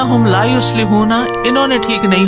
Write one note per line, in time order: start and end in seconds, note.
0.00 1.12 A#2
0.00 1.15 D4
0.00 1.12 F4
0.00 1.14 A#4
1.14 1.71 A#3
1.14 1.69 F4
1.14 2.25 A#4
1.14 1.70 D5
1.69 1.99 A3
1.69 2.25 G4
1.69 2.25 E5
1.99 2.25 G3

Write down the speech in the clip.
ہم لا اسلی ہونا انہوں نے ٹھیک نہیں